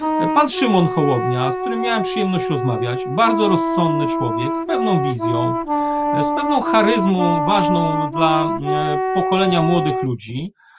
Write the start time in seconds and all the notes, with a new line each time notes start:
0.00 D#4
0.50 F#4
3.20 E4
4.65 F#4
5.16 E4
5.64 D4
6.61 E4
7.14 D4
8.10 E4
8.60 F#4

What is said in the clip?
Pan Szymon Hołownia, z którym miałem przyjemność rozmawiać, bardzo rozsądny człowiek, z pewną wizją, z pewną charyzmą ważną dla e, pokolenia młodych ludzi,